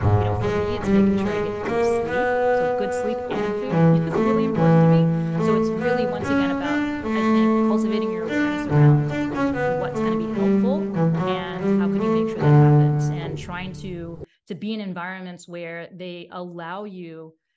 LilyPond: \new Staff \with { instrumentName = "double bass" } { \time 4/4 \tempo 4 = 145 gis,4 gis4 g4 gis4 | ais4 b2. | gis4 e4 a4 e4~ | e4 a4 b4 cis'4 |
d'4 a2. | d'4 d4 d'8 cis'8 b4 | a4 g4. e8 fis4 | g4 a4 d2 | }